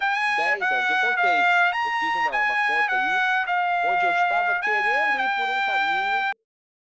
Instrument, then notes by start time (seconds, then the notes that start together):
trumpet
0.00 G#5
0.60 F#5
1.16 F5
1.72 A#5
2.32 G#5
2.88 F#5
3.46 F5
4.62 G#5
5.18 G5